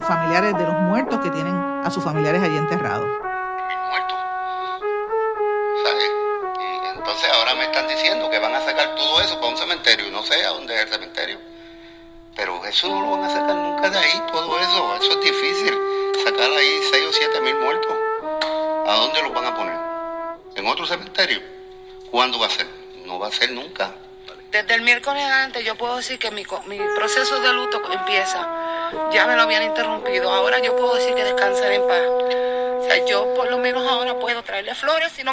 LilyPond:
\new Staff \with { instrumentName = "trombone" } { \time 4/4 \tempo 4 = 56 e'8 dis'8 cis'4 gis'4 fis'4~ | fis'8 gis'16 a'16 gis'4 fis'8 e'8 dis'4~ | dis'4 e'2. | d'4 e'8 f'8 g'2 |
a'4 dis'4 e'4 fis'4~ | fis'1~ | fis'4 gis'4 fis'8 e'8 dis'4 | b1 | }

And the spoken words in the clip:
familiares de los muertos que tienen a sus familiares allí enterrados. Diciendo que van a sacar todo eso para un cementerio, no sé a dónde es el cementerio. Pero eso no lo van a sacar nunca de ahí, todo eso. Eso es difícil. Sacar ahí 6 o 7 mil muertos. ¿A dónde los van a poner? ¿En otro cementerio? ¿Cuándo va a ser? No va a ser nunca. Desde el miércoles antes yo puedo decir que mi, mi proceso de luto empieza. Ya me lo habían interrumpido. Ahora yo puedo decir que descansan en paz. O sea, yo por lo menos ahora puedo traerle flores. Si no